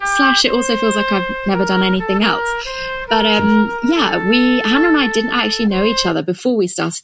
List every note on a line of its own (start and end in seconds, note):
0.00 0.42 G4
0.46 1.52 C5
1.52 1.96 A#4
1.99 2.20 A4
2.20 2.64 A#4
2.65 3.08 C5
3.08 3.95 A#4
3.95 5.70 A4
5.70 6.14 C5